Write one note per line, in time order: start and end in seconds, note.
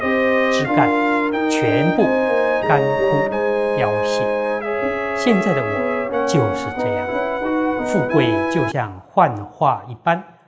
0.00 0.67 C4
0.00 0.66 G4
0.00 0.66 C5
0.00 0.64 D#5
0.64 1.33 D4
0.64 1.32 F4
0.64 1.98 A#4
0.64 1.30 F5
1.32 1.65 D#4
1.32 4.63 D#4
1.32 1.98 G5
1.65 1.96 D4
1.96 2.27 C4
1.96 2.64 C5
1.96 2.62 G#5
2.27 2.60 A#3
2.62 2.95 G#3
2.62 3.31 C#5
2.62 3.28 A#5
2.97 3.29 G3
3.29 4.77 G#3
3.29 4.63 C5
3.29 4.61 G#5
4.61 6.08 G#4
4.61 6.78 C#5
4.61 6.09 E5
4.82 5.76 C#4
5.76 6.09 B3
6.08 6.75 A#3
6.08 6.74 C#4
6.08 8.09 F#5
6.76 7.09 B3
6.76 7.07 D#4
6.76 8.72 B4
7.07 7.40 C#4
7.07 7.40 E4
7.40 7.73 D#4
7.40 7.77 F#4
7.77 8.09 B3
7.77 8.07 D#4
8.07 8.72 E4
8.07 8.72 G#5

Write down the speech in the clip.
枝干全部干枯凋谢。现在的我就是这样，富贵就像幻化一般，